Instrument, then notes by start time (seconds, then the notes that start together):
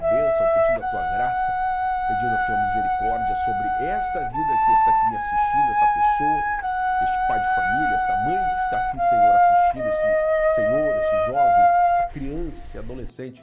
flute
0.00 E5
0.79 F#5
4.32 A5
5.09 G#5
6.61 F#5
8.95 F5
9.75 D#5
11.31 F5